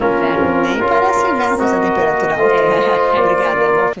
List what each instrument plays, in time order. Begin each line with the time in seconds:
0.00 tuba A#3, trombone C#4, horn F4, trumpet A#4
0.40 tuba C4
0.79 tuba C#4, trombone F4, horn A#4
1.56 tuba C4, trombone F#4, trumpet D#5
1.97 tuba A#3
2.35 tuba A3, trombone F4, horn C5
3.15 tuba A#3, trumpet D5
3.56 horn A#4